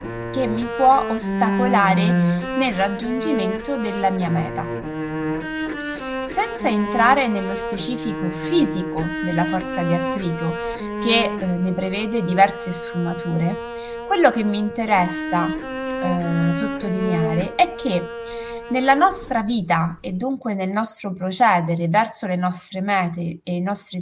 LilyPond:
\new Staff \with { instrumentName = "cello" } { \time 4/4 \tempo 4 = 100 ais,4 ais8 a8 g4 f4 | c'8 ais8 a4 ais4 ais,4 | dis4 dis'8 d'8 c'8 ais8 gis4 | ais4 dis2 dis'4 |
c'4 ais4 gis4 ais4~ | ais1~ | ais4 dis'4 c'4 cis'4 | a4 ais2. | }